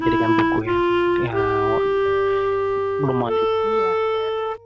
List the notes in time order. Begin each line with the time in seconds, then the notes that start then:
0.00 E4
0.64 F4
1.32 G4
3.26 A4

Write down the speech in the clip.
jadikan buku ya. Ya lumayan. Iya ya.